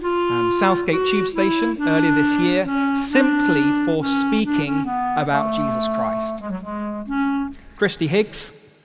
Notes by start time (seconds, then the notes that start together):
0.00 F4
0.88 F#4
1.32 E4
1.76 D4
2.63 C#4
3.09 D4
3.98 C#4
4.42 D4
4.64 C#4
4.84 B3
5.29 A3
6.40 G#3
6.49 F#3
6.61 G#3
7.05 C#4